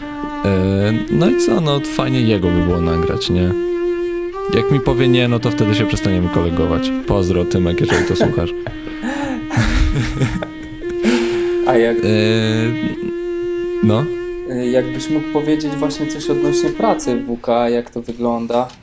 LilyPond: \new Staff \with { instrumentName = "viola" } { \time 4/4 \tempo 4 = 111 d'4. dis'8 f'4 dis'4~ | dis'8 d'8 g'4 f'2 | g'4 f'8. dis'16 d'4 dis'8 d'8 | c'4 f'2. |
dis'1 | f'2. dis'4 | f'2. dis'4~ | dis'4 cis'8 dis'8 f'4 dis'8 cis'8 | }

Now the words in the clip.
E, no i co, no fajnie jego by było nagrać, nie? Jak mi powie nie, no to wtedy się przestaniemy kolegować. Pozdro, Tymek, jeżeli to słuchasz. A jak, E, no, y, jakbyś mógł powiedzieć właśnie coś odnośnie pracy w WK, jak to wygląda?